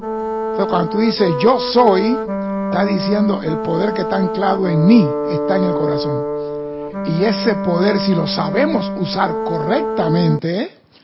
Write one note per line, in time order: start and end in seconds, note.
0.00 1.15 A3
1.15 1.73 B3
1.74 2.26 A3
2.26 3.41 G3
3.45 4.60 A3
4.60 6.91 D3
6.92 9.23 G3
9.23 10.38 A3